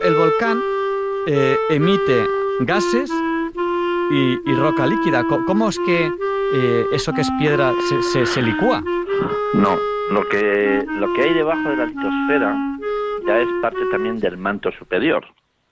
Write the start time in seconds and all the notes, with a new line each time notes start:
0.00 A4
0.43 G4
1.32 A4
1.78 G4
2.68 F4
3.06 E4
3.55 F4
4.42 E4
5.73 F4
6.17 G4
7.06 C4
7.49 F4
8.38 D#4
8.82 F4
9.05 G4
9.26 G#4
10.60 C#4
10.84 D#4
11.01 F4
11.46 D#4
11.93 C#4
12.79 G#4
13.21 F4
13.71 F#4